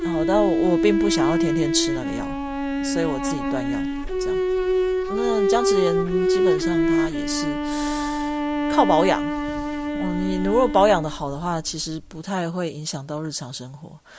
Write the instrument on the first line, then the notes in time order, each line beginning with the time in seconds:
viola
0.00 E4
2.01 C#4
4.08 F#4
5.05 G4
6.08 F#4
6.60 E4
7.11 D4